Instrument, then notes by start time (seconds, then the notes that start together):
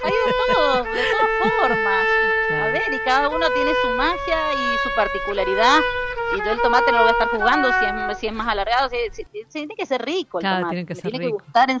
oboe
0.00 B4
0.83 A4
3.31 B4
4.10 C#5
5.35 B4
6.16 A#4
6.38 G#4
6.56 A#4
7.39 F#4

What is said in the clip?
Hay de todo, de todas formas. A ver, y cada uno tiene su magia y su particularidad y yo el tomate no lo voy a estar jugando si es, si es más alargado, si, tiene que ser rico el tomate, tiene, que, me tiene que gustar en